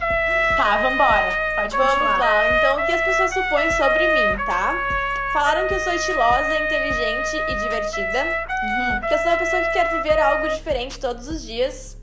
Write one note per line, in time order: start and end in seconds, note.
0.00 0.64 E5
0.64 1.70 D#5
1.71 2.21 C#5
2.21 2.74 D#5
2.77 3.30 E5
3.31 3.57 F#5
3.57 3.82 E5
3.82 4.35 D#5
4.37 5.44 C#5
5.45 7.92 D#5
7.92 8.45 E5
8.48 9.01 F#5
9.02 10.07 E5
10.07 10.60 D#5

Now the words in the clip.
Tá, vambora. Pode Vamos continuar. lá. Então, o que as pessoas supõem sobre mim, tá? Falaram que eu sou estilosa, inteligente e divertida. Uhum. Que eu sou uma pessoa que quer viver algo diferente todos os dias.